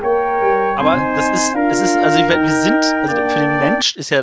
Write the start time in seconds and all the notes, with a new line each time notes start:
0.00 A#3 A#4 C#5 G5
0.40 G3
0.77 C4 D#4 C5 G#5
1.53 D4 F4 A#4 F5
2.29 D#4 G5
3.07 A#3 D4 D5